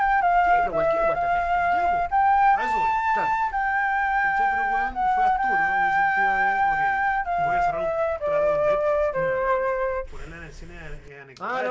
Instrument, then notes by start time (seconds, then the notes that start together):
flute
0.00 G5
0.21 F5
0.71 E5
1.14 F5
2.10 G5
2.56 A5
3.51 G5
4.92 F#5
5.37 G5
7.25 F5
7.72 E5
8.19 D5
9.13 C5